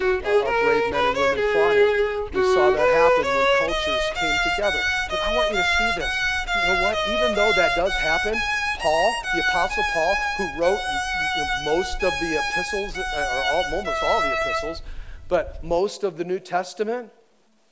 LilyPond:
\new Staff \with { instrumentName = "violin" } { \time 4/4 \tempo 4 = 130 fis'8 gis'8 ais'4 b'8 cis''8 gis'4~ | gis'4 fis'4 b'4 cis''4 | dis''4 f''4 fis''4 dis''4 | f''4 fis''4 f''4 dis''4 |
f''4 fis''4 gis''4 ais''4 | fis''4 gis''2 fis''4~ | fis''2 gis''2 | fis''2 e''2 | }